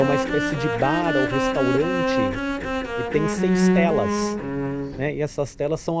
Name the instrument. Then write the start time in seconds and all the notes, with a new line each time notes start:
cello
0.00 C4
0.28 D4
0.53 A#3
0.81 D#4
1.05 D4
1.30 C4
1.55 C#4
1.81 C4
2.34 C#4
2.64 C4
2.85 A#3
3.14 G#3
3.37 F#3
3.87 G#3
4.40 C#3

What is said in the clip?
uma espécie de bar ou restaurante e tem seis telas né? E essas telas são